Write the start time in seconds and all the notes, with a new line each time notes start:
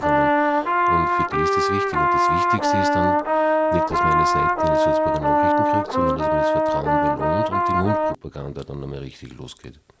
0.01 D4
0.65 F4
1.31 G4
1.94 F4
2.59 D4
3.25 D#4
3.92 F4
4.57 D#4
5.21 D4
5.91 C4
6.18 D#4
6.85 D4
7.19 D#4
7.51 F4
7.84 D#4